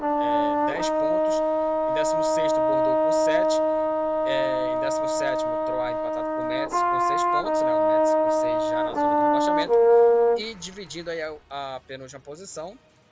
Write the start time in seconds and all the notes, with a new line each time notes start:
0.00 D4
0.77 D#4
6.71 F4
7.44 D#4
8.94 D4
9.66 A#3